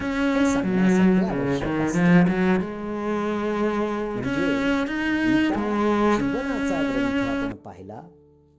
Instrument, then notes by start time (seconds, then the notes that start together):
cello
0.00 C#4
0.63 F#3
1.28 C#3
1.64 D#3
1.94 F3
2.27 F#3
2.60 G#3
4.23 C#4
4.87 D#4
5.55 G#3
6.20 C#4